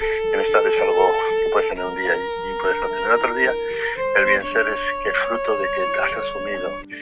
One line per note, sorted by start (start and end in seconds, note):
0.00 1.74 A4
1.75 3.95 A#4
3.95 4.40 C5
4.41 6.84 C#5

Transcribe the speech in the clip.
Bienestar es algo que puedes tener un día y, y puedes no tener otro día. El bien ser es que fruto de que has asumido